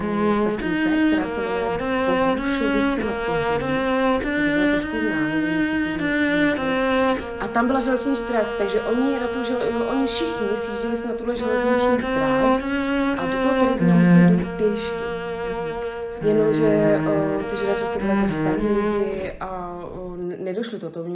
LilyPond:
\new Staff \with { instrumentName = "cello" } { \time 4/4 \tempo 4 = 100 gis4 dis'4 ais4 c'4 | cis'4 ais4 c'4 d'4 | dis'2 d'4 c'4 | ais1~ |
ais2. b4 | c'4 cis'4 c'4 f4 | ais2. dis4~ | dis4 ais4 g8 dis8 gis4 | }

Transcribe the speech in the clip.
vesnice, která se jmenuje Bohušovice nad Ohří. Já to teda trošku znám, nevím, jestli ty znáš, Baru. A tam byla železniční tráť, takže oni, na tu žele, oni všichni sjížděli se na tuhle železniční tráť a do toho Terezína museli dojít pěšky. Mm-hmm. Jenomže o, ty židé často byly jako starý lidi a o, nedošli to, to oni